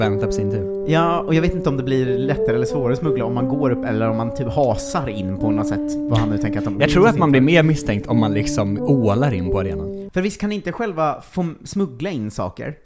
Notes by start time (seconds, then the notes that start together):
0.00 G3
1.32 F#3
2.04 G3
2.35 A3
2.68 B3
3.04 G3
3.36 C4
4.05 C#4
5.38 D4
6.77 D3
8.08 D4
8.76 B3
9.44 G3